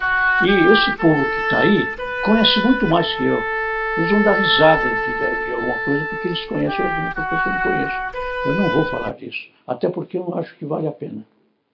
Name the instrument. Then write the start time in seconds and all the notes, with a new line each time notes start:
oboe
0.00 F#4
0.46 G4
0.98 A4
1.98 B4
2.94 A4
6.66 G4
7.14 F#4
8.13 B4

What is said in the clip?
E esse povo que está aí conhece muito mais que eu. Eles vão dar risada de, de, alguma coisa porque eles conhecem alguma coisa que eu não conheço. Eu não vou falar disso, até porque eu não acho que vale a pena.